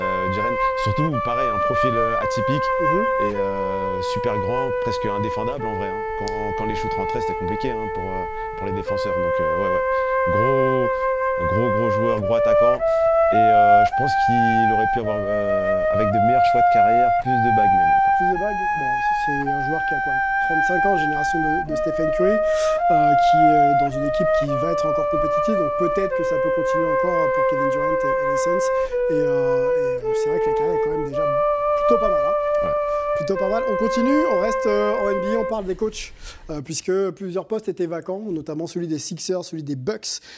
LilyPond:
\new Staff \with { instrumentName = "flute" } { \time 4/4 \tempo 4 = 54 c''4 d''4 c''4 b'4~ | b'4 a'2. | c''2. d''8 e''8 | f''8 g''4 dis''4 f''4 g''8~ |
g''8 gis''4 g''2 dis''8~ | dis''8 f''4 dis''8 d''4. c''8~ | c''2 b'4 a'4 | d''2 c''2 | }